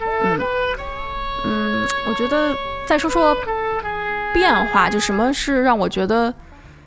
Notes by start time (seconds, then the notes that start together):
0.00 A4
0.38 B4
0.77 C#5
3.08 B4
3.46 A4
3.83 G#4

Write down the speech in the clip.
嗯嗯，我觉得再说说变化，就什么是让我觉得